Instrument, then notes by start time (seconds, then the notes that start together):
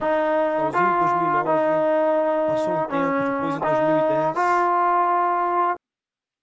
trombone
0.00 D#4
0.73 F4
1.45 D#4
2.89 C#4
3.63 D#4
4.35 F4